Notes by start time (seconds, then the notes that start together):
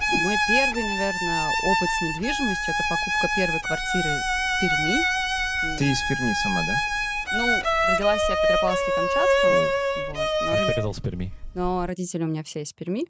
0.00 G#5
0.74 A5
2.23 G#5
3.62 F#5
5.81 G#5
7.26 F#5
7.64 E5
8.01 D#5
8.68 C#5
10.14 D#5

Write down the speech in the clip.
Мой первый, наверное, опыт с недвижимостью это покупка первой квартиры в Перми. Ты из Перми сама, да? Ну, родилась я в Петропавловске-Камчатском. О. Вот. Но, Как род- ты оказался в Перми? но родители у меня все из Перми.